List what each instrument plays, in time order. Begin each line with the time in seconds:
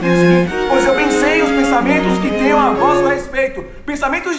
0.00 cello F3, viola F4, violin C5 G#5
0.46 cello D#4, viola F#4, violin A#4 F#5
0.67 cello C#4, viola F4
0.92 cello C4, viola D#4, violin G#4
1.37 cello C#4, viola C#4, violin F5
1.79 cello F#3, violin A#4
1.86 violin D#5
2.05 viola C4
2.17 viola A#3
2.26 cello G#3, viola C4, violin G#4
2.74 cello C#3, viola F4, violin C#5